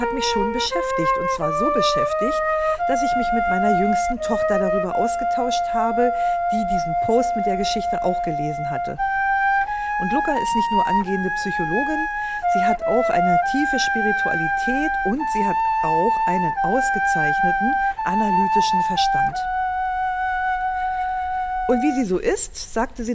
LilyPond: \new Staff \with { instrumentName = "flute" } { \time 4/4 \tempo 4 = 87 ais'4 c''4 d''4 dis''4 | f''2 dis''4 f''4~ | f''1~ | f''4 g''4 gis''4 ais''4 |
gis''2 f''8 e''8 f''8 g''8~ | g''2 a''2 | g''2 a''4. g''8 | fis''1 | }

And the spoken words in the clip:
hat mich schon beschäftigt und zwar so beschäftigt, dass ich mich mit meiner jüngsten Tochter darüber ausgetauscht habe, die diesen Post mit der Geschichte auch gelesen hatte. Und Luca ist nicht nur angehende Psychologin, sie hat auch eine tiefe Spiritualität und sie hat auch einen ausgezeichneten analytischen Verstand. Und wie sie so ist, sagte sie